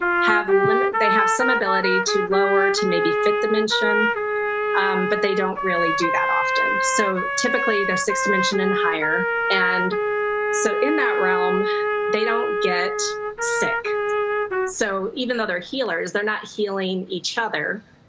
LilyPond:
\new Staff \with { instrumentName = "trumpet" } { \time 4/4 \tempo 4 = 130 f'4 g'4 a'4 ais'8 a'8 | ais'8 gis'8 g'4 gis'2 | ais'4 gis'2. | cis''4 c''2~ c''8 cis''8~ |
cis''4. c''4 gis'4 ais'8~ | ais'4. gis'2~ gis'8~ | gis'1~ | gis'4 ais'4 gis'4. fis'8 | }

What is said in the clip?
have limit. They have some ability to lower to maybe fifth dimension, um, but they don't really do that often. So typically they're six dimension and higher, and so in that realm, they don't get sick. So even though they're healers, they're not healing each other;